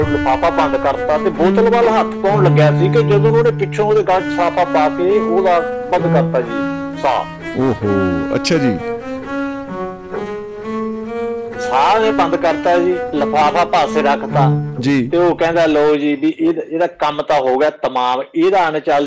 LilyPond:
\new Staff \with { instrumentName = "double bass" } { \time 4/4 \tempo 4 = 130 d'4 cis'4 b8 a8 g4 | a4 d2.~ | d4 d'4 cis'4 a4 | b4 e4 cis'4 dis'4 |
e'8 dis'8 cis'4. b8 ais8 c'8 | cis'4 fis4 gis4 a4 | ais4 b4 cis'4 d'8 cis'8 | b8 a8 gis4 a4 d4 | }